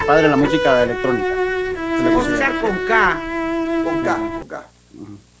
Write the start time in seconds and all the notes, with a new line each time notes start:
0.00 A4
0.46 B4
0.86 F#4
1.75 E4
2.21 D4
2.42 E4
2.67 F#4
3.08 E4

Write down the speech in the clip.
padre de la música electrónica. Oscar con K. Con K, con K.